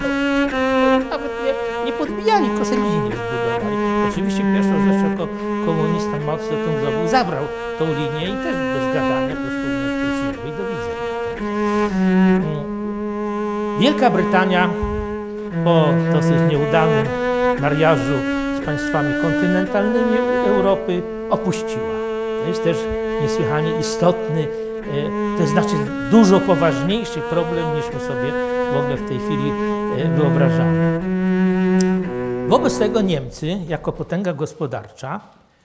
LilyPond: \new Staff \with { instrumentName = "cello" } { \time 4/4 \tempo 4 = 58 cis'8 c'8 ais4 gis4 ais8 gis8 | g4 gis4 a4 ais4 | c'4 cis'4 ais4 gis8 fis8 | gis2. e4 |
a8 b8 cis'4 d'4 b4 | a1 | gis4 cis'4 ais4 b4 | gis4 e4 fis4 b,4 | }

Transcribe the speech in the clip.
No, nawet nie, nie podbijali, tylko sobie linię zbudowali. Oczywiście pierwszą rzecz, jako komunista Mao Tse-tung zrobił, zabrał tą linię i też bez gadania po prostu uznał, że to jest jego i do widzenia. Tak? Mm. Wielka Brytania po dosyć nieudanym mariażu z państwami kontynentalnymi Europy opuściła. To jest też niesłychanie istotny E, to jest znaczy dużo poważniejszy problem niż my sobie w ogóle w tej chwili e, wyobrażamy. Wobec tego Niemcy, jako potęga gospodarcza,